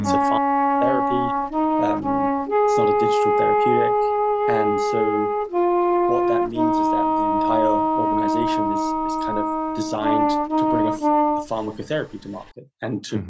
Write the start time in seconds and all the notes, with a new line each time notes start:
0.00 C#4
1.49 D#4
1.99 C#4
2.47 G#4
5.47 F4
6.51 D#4
9.99 D4
10.47 D#4
10.97 D4